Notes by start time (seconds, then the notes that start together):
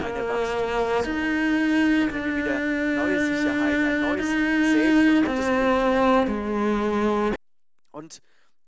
0.00 A#3
1.04 D#4
2.10 D4
4.18 D#4
5.25 C4
6.27 G#3